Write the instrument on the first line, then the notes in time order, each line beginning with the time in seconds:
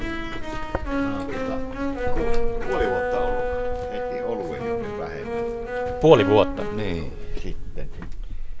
double bass
0.00 E4
0.42 D#4
0.85 C#4
1.31 C4
1.74 C#4
1.95 B3
2.18 A#3
2.63 B3
4.59 A#3
4.81 G#3
5.24 A#3
5.66 B3
6.11 C#4
6.56 G#3